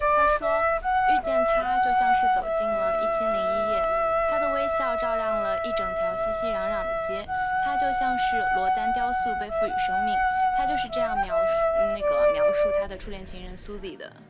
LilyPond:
\new Staff \with { instrumentName = "flute" } { \time 4/4 \tempo 4 = 149 d''4 e''4 fis''4 e''4 | fis''2 e''2~ | e''1~ | e''1~ |
e''2 fis''2~ | fis''2.~ fis''8 e''8 | fis''2. e''8 fis''16 g''16 | e''4.~ e''16 d''2~ d''16 | }